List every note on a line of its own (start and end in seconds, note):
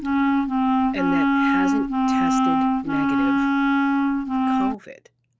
0.00 0.47 C#4
0.47 0.94 C4
0.94 1.88 C#4
1.88 2.84 C4
2.84 4.26 C#4
4.26 4.74 C4